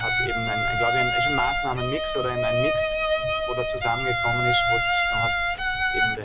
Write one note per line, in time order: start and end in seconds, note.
0.00 0.27 F#5
0.27 1.74 F5
1.76 3.80 D#5
3.80 5.57 F5
5.57 6.16 F#5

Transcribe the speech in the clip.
hat eben ein, ein glaube ich, ein, ein Maßnahmenmix oder ein Mix, wo da zusammengekommen ist, wo sich noch hat eben der